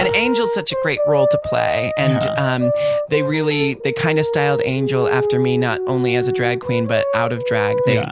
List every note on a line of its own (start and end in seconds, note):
0.00 0.68 A#4
0.70 0.93 C5
0.96 1.42 D5
1.42 2.60 D#5
2.60 3.07 D5
3.10 3.32 C5
3.32 3.50 A#4
3.50 3.73 A4
3.80 4.73 A#4
4.73 5.67 G#4
5.67 6.61 F#4
6.62 6.85 B4
6.85 7.32 C#5
7.34 8.05 B4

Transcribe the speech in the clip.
And Angel's such a great role to play. And Yeah. um, they really, they kind of styled Angel after me, not only as a drag queen, but out of drag. They Yeah.